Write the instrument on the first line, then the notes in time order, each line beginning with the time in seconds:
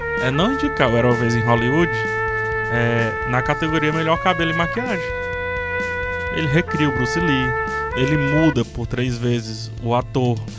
trumpet
0.00 A#4
0.33 A4
4.12 C#5
4.77 B4
6.67 A4
7.91 B4